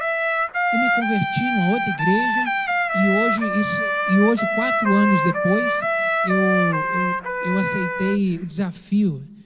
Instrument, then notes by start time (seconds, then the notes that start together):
trumpet
0.00 E5
0.53 F5
1.01 G5
1.98 A5
2.45 G5
2.67 F5
2.89 E5
3.40 D5
4.37 E5
4.85 C5
5.33 D5
5.81 E5
6.28 D5
6.72 C5
7.24 B4